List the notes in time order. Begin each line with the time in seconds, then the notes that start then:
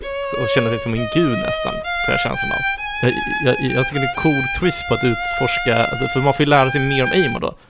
0.02 C#5
0.95 D#5
1.83 F5
2.32 G5
2.77 G#5
3.68 G5
3.94 F5
4.14 G5
4.61 F5
6.50 G5